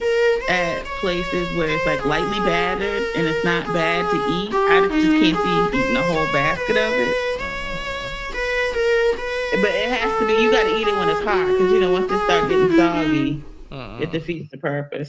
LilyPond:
\new Staff \with { instrumentName = "viola" } { \time 4/4 \tempo 4 = 144 ais'4 c''4 cis''2 | c''8. gis'2 ais'4~ ais'16~ | ais'8. gis'2 g'4 dis'16~ | dis'8. gis'4 c''4 cis''4 b'16~ |
b'4.~ b'16 cis''2~ cis''16 | b'4 ais'4 b'2 | a'2 gis'4 fis'4~ | fis'4 gis'4 fis'8 e'8 dis'4 | }